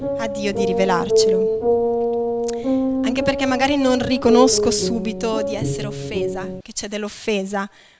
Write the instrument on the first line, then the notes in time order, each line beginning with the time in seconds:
tuba
0.00 C#4
0.55 A#3
1.07 A3
1.61 A#3
2.63 C4
3.17 C#4
4.26 A3
4.51 G#3
4.80 F#3
5.31 C#4
5.60 C#3
6.13 F#3